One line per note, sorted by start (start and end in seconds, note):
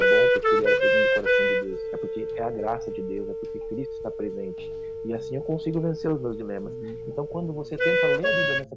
0.00 0.40 B4
0.42 0.63 A4
0.64 0.80 B4
0.80 1.21 C5
1.24 1.64 B4
1.64 7.78 A4
7.78 8.19 B4
8.22 8.64 C#5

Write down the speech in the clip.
bom, porque ele era segundo o coração de Deus, é porque é a graça de Deus, é porque Cristo está presente. E assim eu consigo vencer os meus dilemas. Uhum. Então, quando você tenta ler a Bíblia nessa